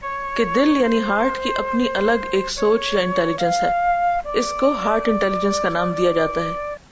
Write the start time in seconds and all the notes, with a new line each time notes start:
0.01 C#5
0.82 C5
2.56 C#5
3.38 F5
4.24 D5